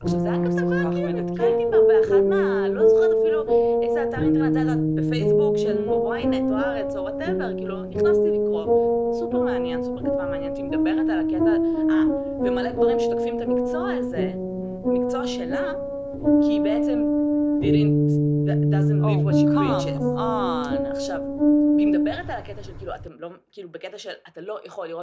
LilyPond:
\new Staff \with { instrumentName = "tuba" } { \time 4/4 \tempo 4 = 87 f2 ais8 a8 g4 | a4 ais4 dis4. gis8~ | gis8 ais8 c'8 cis'4 fis4 gis8~ | gis8 ais4 b4 cis'4 dis'8~ |
dis'8 e'8 dis'8 cis'8 b8 ais4 b8~ | b8 fis4 b4 cis'4 d'8~ | d'4. d2~ d8 | d'8 cis'8 b4 cis'4 d'4 | }